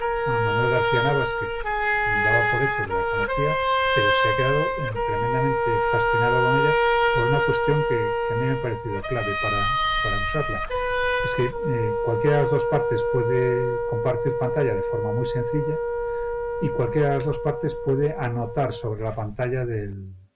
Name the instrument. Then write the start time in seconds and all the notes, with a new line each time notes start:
oboe
0.00 A#4
1.64 G#4
2.89 A#4
3.27 C5
4.94 A#4
9.02 D#5
10.69 B4
11.51 A#4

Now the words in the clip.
a Manuel García Navas, que daba por hecho que la conocía, pero se ha quedado tremendamente fascinado con ella por una cuestión que, que a mí me ha parecido clave para, para usarla. Es que eh, cualquiera de las dos partes puede compartir pantalla de forma muy sencilla, y cualquiera de las dos partes puede anotar sobre la pantalla del,